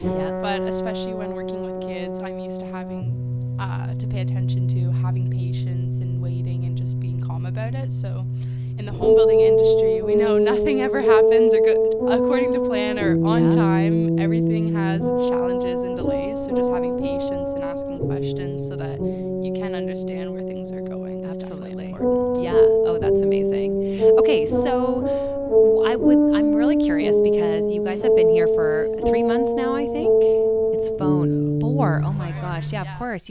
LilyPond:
\new Staff \with { instrumentName = "tuba" } { \time 4/4 \tempo 4 = 60 fis2. b,4~ | b,1~ | b,4 a4 gis4 a4 | b4 e2 b4 |
cis'8 b8 cis'4 cis4 fis4~ | fis2 b8 a8 g4 | a8 b8 cis'8 a8 d'4 gis4 | a4 ais4 a4 d4 | }